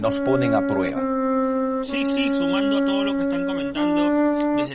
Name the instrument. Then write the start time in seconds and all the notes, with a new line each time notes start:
bassoon
0.00 C#4
0.93 C4
1.87 C#4
3.74 D4